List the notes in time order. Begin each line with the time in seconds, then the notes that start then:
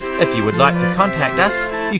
0.00 C4 E4 G4 C5
0.49 F3 F4 A4
0.72 B4 D5
0.97 C3 G4 C5 E5
1.46 A3 F4 F5
1.69 E4 A5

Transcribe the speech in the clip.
If you would like to contact us, you